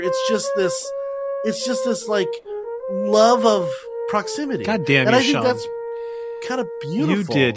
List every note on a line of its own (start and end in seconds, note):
0.01 0.41 C5
0.41 0.60 C#5
0.60 0.80 C5
0.81 1.59 C#5
1.59 2.00 C5
2.01 2.41 A#4
2.45 2.63 G#4
2.63 2.79 A#4
2.79 3.80 C5
3.82 4.21 A#4
4.21 4.41 A4
4.45 7.24 A#4